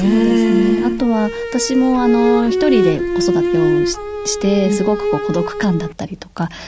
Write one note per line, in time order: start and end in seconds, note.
0.02 0.98 F4
0.98 1.94 A#4
1.94 2.44 G#4
2.45 2.95 F#4
2.96 3.93 F4
3.93 5.90 G#4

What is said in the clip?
はい、そうですね。あとは私もあの一人で子育てをして、して、すごくこう孤独感だったりとか、